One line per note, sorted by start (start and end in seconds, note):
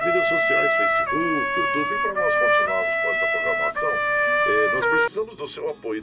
0.00 1.06 E5
1.06 2.13 C#5
2.15 2.67 D5
2.67 3.74 E5
3.75 4.81 D5
4.81 5.08 A#4